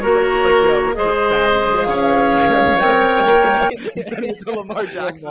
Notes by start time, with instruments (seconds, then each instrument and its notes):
0.00 bassoon A#3, clarinet F#4, oboe A#4, flute C#5
0.93 bassoon G#3, clarinet G#4, oboe C5, flute D#5
1.87 bassoon C#4, oboe C#5, flute F5
2.79 bassoon C4, clarinet A#4, flute G5
3.25 bassoon A#3